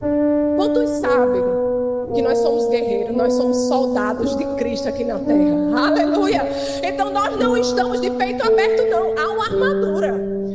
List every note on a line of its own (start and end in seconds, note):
0.01 1.02 D4
1.02 2.08 B3
2.10 3.13 A#3
3.13 4.18 B3
4.22 5.24 C#4
5.24 6.29 D4
6.31 7.36 C#4
7.38 8.41 B3
8.41 9.46 A3
9.50 10.54 G3